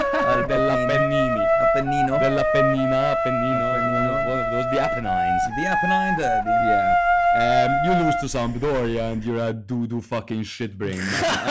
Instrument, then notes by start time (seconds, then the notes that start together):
flute
0.00 C#5
0.47 D#5
1.36 E5
1.84 F#5
2.09 E5
2.30 D#5
2.76 E5
5.02 F#5
5.50 G#5
6.20 F#5
6.44 F5